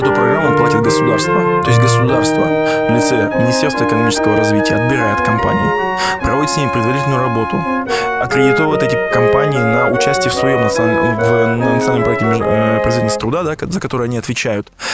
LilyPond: <<
  \new Staff \with { instrumentName = "trumpet" } { \time 4/4 \tempo 4 = 145 ais'2 c''2 | d''4 g''2. | gis''2 g''4 gis''4~ | gis''4 ais''2 gis''4~ |
gis''2. fis''4 | f''4 dis''2 f''4 | fis''4 dis''4 gis''4 fis''4 | gis''8 fis''8 e''4 dis''2 | }
  \new Staff \with { instrumentName = "horn" } { \time 4/4 g'8 a'8 ais'2 a'4 | ais'1 | c''4 ais'2. | cis''1~ |
cis''1~ | cis''2 c''4 cis''4~ | cis''4 b'2 cis''4 | gis'4. ais'8 c''2 | }
  \new Staff \with { instrumentName = "trombone" } { \time 4/4 d'4 f'4 g'4 f'4~ | f'4 dis'2.~ | dis'4 f'4 dis'2 | f'2 fis'4 f'4~ |
f'2. fis'4 | gis'4 ais'4 gis'2 | fis'2 e'2 | dis'4 e'8 fis'8 gis'2 | }
  \new Staff \with { instrumentName = "tuba" } { \time 4/4 g4 d4 dis4 f4 | ais,4 dis4 dis'4 d'4 | c'4 d'4 dis'2 | cis'8 b8 ais8 gis8 fis4 cis'4~ |
cis'2~ cis'8 c'8 ais4 | gis4 fis4 gis4 cis'8 b8 | ais8 fis8 cis'4 e'4 ais4 | c'4 cis'4 gis2 | }
>>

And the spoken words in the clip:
эту программу платит государство. То есть государство в лице Министерства экономического развития отбирает компании, проводит с ними предварительную работу, аккредитовывает эти компании на участие в своем национальном, в национальном проекте э, производительности труда, да, за который они отвечают.